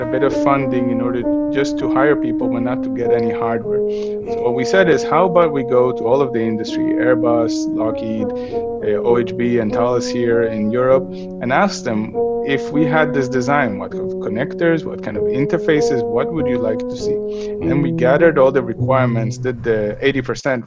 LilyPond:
\new Staff \with { instrumentName = "tuba" } { \time 4/4 \tempo 4 = 99 dis'8 d'8 c'4 d'4 dis'4 | c'4 ais4 gis4 ais4~ | ais2. dis'4~ | dis'4 cis'8 b8 ais8 gis8 fis4 |
b4 cis'4 fis2 | ais4 b2 fis4~ | fis4 gis4 ais4 b4 | gis4 e4 fis4 b,4 | }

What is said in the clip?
a bit of funding in order just to hire people, but not to get any hardware. So what we said is, how about we go to all of the industry, Airbus, Lockheed, uh, eh, OHB, and Thales here in Europe, and ask them if we had this design, what kind of connectors, what kind of interfaces, what would you like to see? Mm-hmm. And we gathered all the requirements, did the 80%